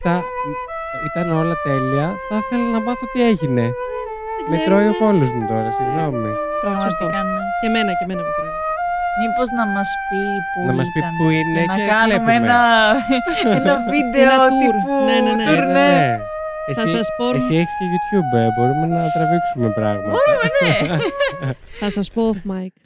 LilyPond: \new Staff \with { instrumentName = "flute" } { \time 4/4 \tempo 4 = 89 b'4 e''4 d''4 c''4~ | c''4 b'4 a'2 | g'4 d''4 dis''4 f''4 | d''8 dis''8 f''4 g''2 |
a''2 f''2~ | f''4 g''4 gis''4 f''4 | dis''2 gis''4 fis''4 | f''4 dis''2 cis''4 | }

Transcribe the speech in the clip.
7. Μ, Ήταν όλα τέλεια. Θα ήθελα να μάθω τι έγινε. Δεν Με ξέρουμε. τρώει ο κόλλος μου τώρα, Ξέρουμε. συγγνώμη. Πραγματικά ναι. Και εμένα, και εμένα με τρώει να το πούμε. Μήπως να μας πει που Να μας πει ήταν που είναι και να και κάνουμε βλέπουμε. ένα, ένα βίντεο Ένα tour. τύπου Ναι, ναι, ναι. Ε, τουρνέ. ναι. Θα Εσύ, σας πω, εσύ έχεις και YouTube, ε, μπορούμε να τραβήξουμε πράγματα. Ναι. θα σας πω off mic.